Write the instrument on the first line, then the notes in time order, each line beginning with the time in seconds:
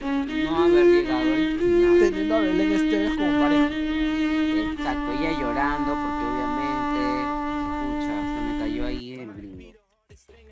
viola
0.01 C#4
0.28 D#4
0.55 F4
1.04 D#4
1.59 F4
2.11 D#4
3.17 D4
3.70 D#4
4.76 D4